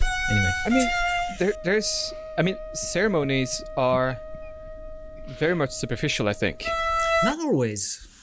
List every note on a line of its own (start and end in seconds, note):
0.01 0.69 F#5
0.70 1.36 F5
1.36 6.64 D#5
6.64 7.32 E5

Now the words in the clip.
Anyway. I mean there there's i mean ceremonies are very much superficial i think not always